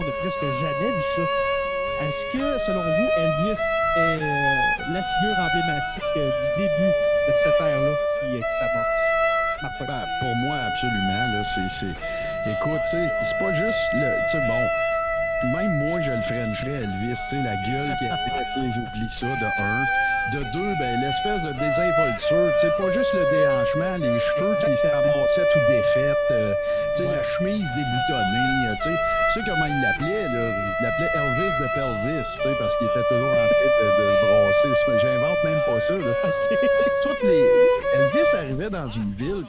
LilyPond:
\new Staff \with { instrumentName = "violin" } { \time 4/4 \tempo 4 = 50 cis''2 dis''4 e''8 gis''8 | fis''4 d''2 e''4 | fis''2 e''2~ | e''2 fis''2 |
g''4 fis''4 e''8 d''8 cis''4 | d''2. fis''4 | e''8 fis''16 g''16 e''2 d''4~ | d''2 cis''4 b'8 cis''16 d''16 | }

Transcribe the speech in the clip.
on n'a presque jamais vu ça. Est-ce que, selon vous, Elvis est euh, la figure emblématique euh, du début de cette ère-là qui, euh, qui s'amorce? Ben, pour moi, absolument. Là, c'est. Écoute, c'est pas juste le. Bon. Même moi, je le frencherais, Elvis, tu la gueule qu'il avait, tu oublie ça, de un. De deux, ben, l'espèce de désinvolture, tu pas juste le déhanchement, les cheveux qui se ramassaient tout défaites, euh, tu sais, la chemise déboutonnée, euh, tu sais. Tu sais comment il l'appelait, là? Il l'appelait Elvis de Pelvis, tu sais, parce qu'il était toujours en train de, de se brasser. J'invente même pas ça, là OK. toutes les. Elvis arrivait dans une ville